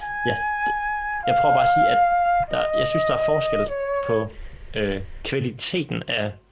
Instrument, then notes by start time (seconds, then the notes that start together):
flute
0.00 G#5
1.22 F5
2.47 D#5
3.67 C#5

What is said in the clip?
ja, jeg prøver bare at sige, at der, jeg synes, der er forskel på uh, kvaliteten af